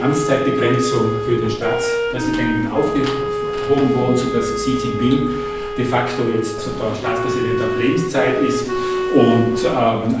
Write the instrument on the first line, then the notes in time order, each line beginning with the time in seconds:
clarinet
0.00 G#4
1.61 A#4
2.15 D#4
2.71 G#4
7.01 F#4
8.12 G#4
8.65 F#4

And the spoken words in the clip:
Amtszeitbegrenzung für den Staatspräsidenten aufgehoben worden, sodass Xi Jinping de facto jetzt der Staatspräsident auf Lebenszeit ist und ähm,